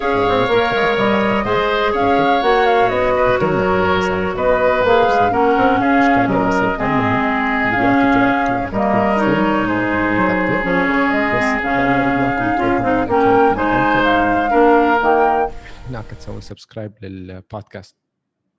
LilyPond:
<<
  \new Staff \with { instrumentName = "flute" } { \time 4/4 \tempo 4 = 124 f''2 dis''2 | f''4 fis''8 f''8 dis''4 cis''4~ | cis''4 dis''4 f''4 fis''4 | f''4 dis''2. |
f''2 dis''4 cis''4 | c''2 cis''4 dis''4 | f''2. g''4 | gis''4 f''2 g''4 | }
  \new Staff \with { instrumentName = "oboe" } { \time 4/4 cis''2. c''4 | cis''2~ cis''8 b'8 ais'4~ | ais'4 b'2 ais'4 | gis'4 ais'4 gis'2~ |
gis'2 ais'2 | gis'1~ | gis'2. ais'4 | c''2 ais'2 | }
  \new Staff \with { instrumentName = "clarinet" } { \time 4/4 gis'4 ais'2 gis'4~ | gis'4 fis'2.~ | fis'2 gis'4 cis'4~ | cis'2 c'2 |
cis'2 ais4 dis'4~ | dis'2 cis'4. c'8 | cis'4. dis'8 f'8 dis'8 cis'4 | dis'2 d'4 ais4 | }
  \new Staff \with { instrumentName = "bassoon" } { \time 4/4 cis'8 c'8 ais8 gis8 g4 gis4 | cis'4 ais4 b4 fis4~ | fis4 b4 ais8 gis8 ais8 c'8 | cis'4 fis4 gis2 |
cis'2 g2 | gis4 fis4 f8 cis8 gis4 | cis2 cis'8 c'8 ais4 | gis2 ais4 dis4 | }
>>